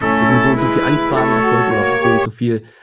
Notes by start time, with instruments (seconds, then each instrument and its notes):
0.00 double bass A3, saxophone C#4, trumpet E4, oboe A4
0.54 double bass G#3, saxophone E4, oboe B4
1.15 double bass A3, trumpet A4, oboe C#5
1.40 saxophone F#4
1.70 double bass A#3, trumpet C#5
1.99 saxophone G4